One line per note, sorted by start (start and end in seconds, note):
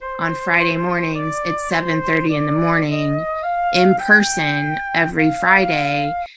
0.00 1.14 C5
1.14 1.70 D5
1.70 2.28 C5
2.28 2.85 D5
2.88 3.42 D#5
3.42 3.98 F5
3.98 5.12 G5
5.16 6.26 F5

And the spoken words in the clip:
on friday mornings at 7:30 in the morning in person every friday